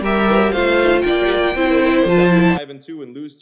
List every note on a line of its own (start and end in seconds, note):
0.00 0.51 G3
0.00 0.53 G4
0.00 0.52 A#4
0.00 0.51 E5
0.51 1.03 A3
0.51 1.56 F4
0.51 1.03 C5
0.51 1.00 F5
1.00 1.55 A#3
1.00 1.55 D5
1.00 2.03 G5
1.55 2.05 C4
1.55 2.07 E4
1.55 2.58 C5
2.05 2.56 F3
2.05 2.31 F4
2.05 2.58 A5
2.31 2.57 E4